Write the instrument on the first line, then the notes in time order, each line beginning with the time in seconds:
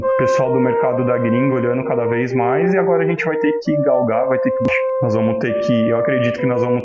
horn
0.01 C5
0.44 A#4
0.89 C5
1.81 A#4
2.28 G4
3.17 A#4
3.65 D5
4.10 C5
5.46 D5
6.37 B4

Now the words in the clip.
o pessoal do mercado da gringa olhando cada vez mais, e agora a gente vai ter que galgar, vai ter que. Nós vamos ter que. Eu acredito que nós vamos